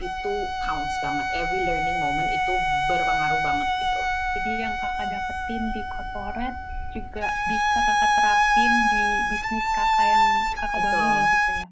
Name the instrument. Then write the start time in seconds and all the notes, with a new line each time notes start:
violin
0.00 F#5
7.21 G#5
9.43 A5
10.56 G#5